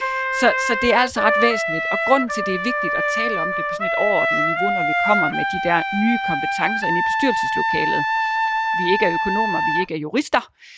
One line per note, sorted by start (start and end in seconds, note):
0.00 1.12 C5
1.16 1.49 D5
1.49 2.25 E5
2.28 3.79 D5
3.79 4.55 E5
4.55 5.31 F5
5.32 6.81 G5
6.81 9.85 A5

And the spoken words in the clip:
Så, så det er altså ret væsentligt, og grunden til, det er vigtigt at tale om det på sådan et overordnet niveau, når vi kommer med de der nye kompetencer ind i bestyrelseslokalet, vi ikke er økonomer, vi ikke er jurister,